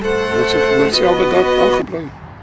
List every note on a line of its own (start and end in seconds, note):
0.00 0.92 A3
0.00 0.91 A4
0.00 0.91 C5
0.00 0.91 F#5
0.91 1.82 B3
0.91 1.82 F#4
0.91 1.82 B4
0.91 1.82 D#5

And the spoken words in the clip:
Ons het onder dieselfde dak aangebly.